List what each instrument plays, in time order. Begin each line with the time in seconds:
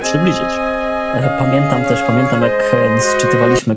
0.00 bassoon C4, cello G#4, flute D#5, trumpet G#5
1.21 bassoon C#4, trumpet F5
1.82 flute C#5
2.40 bassoon G#3, flute C5, trumpet D#5
3.00 cello F#4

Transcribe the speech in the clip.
przybliżyć? E, pamiętam też, pamiętam jak e, czytywaliśmy